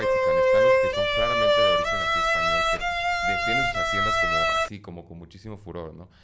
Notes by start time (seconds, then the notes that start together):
0.00 C5
0.92 D5
1.84 E5
2.80 F5
3.73 E5